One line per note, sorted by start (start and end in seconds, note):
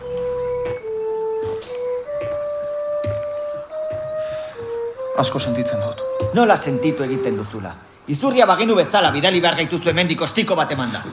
0.00 0.80 B4
0.80 1.63 A4
1.66 2.05 B4
2.05 3.69 D5
3.69 4.52 D#5
4.54 4.95 A#4
4.95 5.36 C5
5.37 5.96 D5
5.96 6.37 C5
6.41 6.48 B4
6.48 6.58 A4
6.61 7.02 B4
7.04 7.45 G4